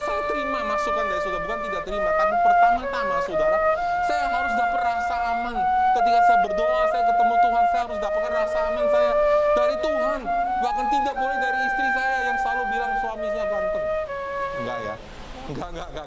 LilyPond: \new Staff \with { instrumentName = "flute" } { \time 4/4 \tempo 4 = 128 d''1 | dis''4 f''4 cis''4 dis''4 | f''2.~ f''8. fis''16~ | fis''8. f''4 dis''4 f''4~ f''16~ |
f''8. dis''2 d''4~ d''16~ | d''8. dis''4 f''8 fis''8 gis''4 g''16~ | g''1 | dis''2 cis''2 | }